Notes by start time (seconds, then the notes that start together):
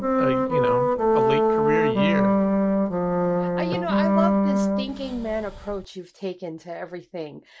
0.00 C4
0.48 B3
0.97 A3
1.93 G3
2.89 F3
3.88 G3